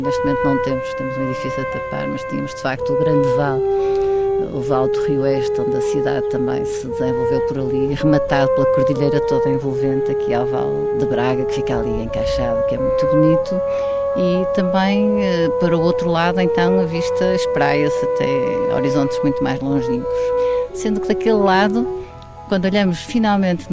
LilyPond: \new Staff \with { instrumentName = "horn" } { \time 4/4 \tempo 4 = 87 b'4 c''2. | b'4 g'4. gis'4.~ | gis'2 ais'4 gis'8 cis''8 | c''4 ais'4 gis'2~ |
gis'4. cis''4 c''4 cis''8~ | cis''4. b'2 ais'8~ | ais'8 b'2.~ b'8~ | b'8 ais'8 b'4 fis'2 | }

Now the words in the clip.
neste momento não temos, temos um edifício a tapar, mas tínhamos de facto o Grande Vale o Vale do Rio Oeste, onde a cidade também se desenvolveu por ali, rematado pela cordilheira toda envolvente aqui ao Vale de Braga, que fica ali encaixado, que é muito bonito. E também eh, para o outro lado, então, a vista espraia-se até horizontes muito mais longínquos. Sendo que daquele lado, quando olhamos finalmente